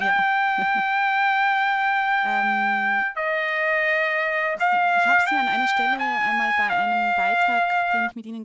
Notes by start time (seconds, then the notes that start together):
0.00 G5
3.15 D#5
4.59 F5
5.26 G5
5.98 G#5
6.69 F5